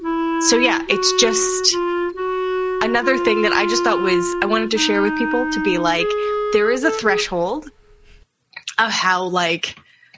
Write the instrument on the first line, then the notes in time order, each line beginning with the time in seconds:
clarinet
0.00 E4
0.86 F#4
1.69 F4
2.14 F#4
2.99 F4
4.72 D#4
5.96 G#4
6.80 A4
7.02 G#4